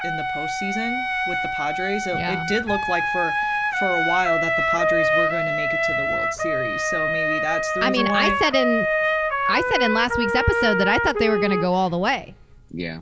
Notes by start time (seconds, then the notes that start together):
0.00 F#5
2.66 G#5
3.72 F#5
4.25 E5
4.78 D#5
5.29 E5
6.38 D#5
7.96 C#5
8.52 D#5
9.30 C#5
9.53 B4
10.09 A#4
11.15 G#4